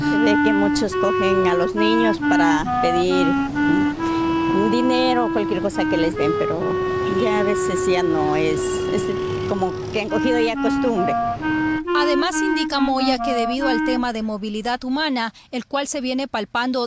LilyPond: \new Staff \with { instrumentName = "clarinet" } { \time 4/4 \tempo 4 = 137 d'2 fis'2 | e'4 d'4 b4 cis'4 | d'4 e'2.~ | e'4 dis'4 gis'4 fis'4~ |
fis'1~ | fis'2. dis'4 | cis'4 ais4 dis'4 f'4 | dis'4 cis'8 c'8 ais4 dis'4 | }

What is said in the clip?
Se ve que muchos cogen a los niños para pedir dinero, cualquier cosa que les den, pero ya a veces ya no es, es como que han cogido ya costumbre. Además, indica Moya que debido al tema de movilidad humana, el cual se viene palpando